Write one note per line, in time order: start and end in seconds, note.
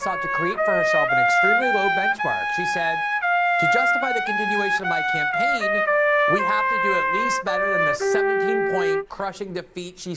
0.00 0.53 C#5
0.56 1.08 D#5
1.08 1.61 F5
1.61 2.14 G5
2.18 3.21 G#5
3.21 4.01 F5
4.01 4.26 F#5
4.26 4.79 G#5
4.83 5.32 F#5
5.32 5.59 F5
5.60 5.86 D#5
5.86 6.38 D5
6.38 7.45 C5
7.46 7.99 D5
8.00 9.06 G4